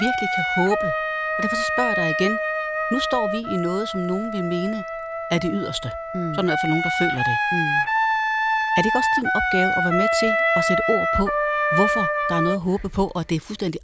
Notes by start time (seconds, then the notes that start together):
0.00 F#5
0.70 D#5
3.43 E5
6.47 F#5
7.17 G#5
7.86 A5
9.23 F#5
9.90 E5
11.25 D5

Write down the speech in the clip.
virkelig kan håbe. Og derfor så spørger jeg dig igen, nu står vi i noget, som nogen vil mene er det yderste. Mm. Sådan er hvert fald nogen, der føler det. Mm. Er det ikke også din opgave at være med til at sætte ord på, hvorfor der er noget at håbe på, og det er fuldstændig